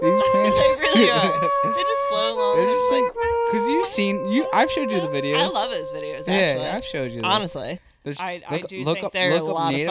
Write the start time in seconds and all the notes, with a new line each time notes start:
0.00 C5
0.79 C#5
2.33 B4
3.14 A#4
3.89 C5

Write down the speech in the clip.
These pants. they really are. They just flow along. They're They're, just just like. Because you've seen you. I've showed you the videos. I love his videos. Yeah, I've showed you. This. honestly, There's- I- I look, do look think up, they're a look lot of Native